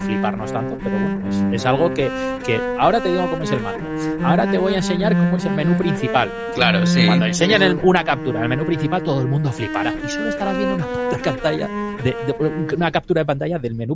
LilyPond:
\new Staff \with { instrumentName = "cello" } { \time 4/4 \tempo 4 = 150 g4 c4 g4 g,4 | c4 c'4 b4 c'4~ | c'8 gis8 ais8 dis4 f8 g8 gis8 | g8 f4 g8 f8 g8 a8 ais8~ |
ais8 f2 d4 dis8~ | dis1 | dis'4 d'4 c'4 b4 | c'8 ais8 gis4 ais4 dis4 | }